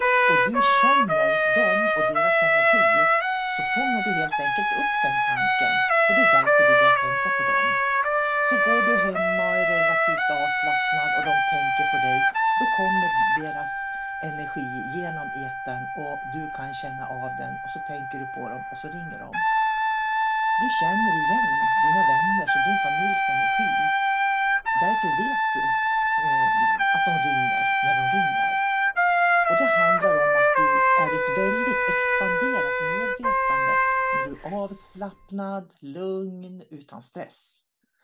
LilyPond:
\new Staff \with { instrumentName = "trumpet" } { \time 4/4 \tempo 4 = 56 b'8 cis''8 dis''4 e''4 fis''4 | gis''4 fis''8 e''8 d''8 cis''4 d''8~ | d''8 e''4 fis''4 g''4 a''8~ | a''8 g''2.~ g''8~ |
g''2 a''2~ | a''4 g''2 a''4~ | a''4 g''2 f''8 e''8 | d''8 c''8 b'2 c''4 | }